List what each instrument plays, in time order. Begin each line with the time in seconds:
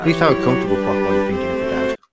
0.00 cello E3, viola E4, violin G4 C#5
0.37 cello F#3
0.66 cello G3, viola D4, violin B4
1.28 cello A3, viola C4, violin C5
1.65 violin F#4